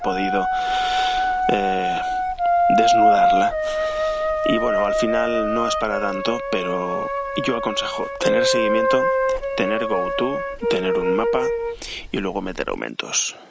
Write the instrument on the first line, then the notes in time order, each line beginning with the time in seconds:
flute
0.00 F#5
2.36 F5
3.50 D#5
5.88 C#5
8.20 C5
9.40 C#5
10.60 A#4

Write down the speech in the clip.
podido eh, desnudarla. Y bueno, al final no es para tanto, pero yo aconsejo tener seguimiento, tener GoTo, tener un mapa y luego meter aumentos.